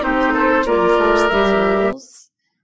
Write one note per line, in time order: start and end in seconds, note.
0.00 0.65 C4
0.00 0.64 D#4
0.00 0.33 G4
0.00 0.66 C5
0.33 0.65 A4
0.65 0.97 A#3
0.65 1.29 F4
0.65 1.93 A#4
0.65 1.28 D5
0.97 1.29 A3
1.28 1.93 G3
1.28 1.93 G4
1.28 1.92 E5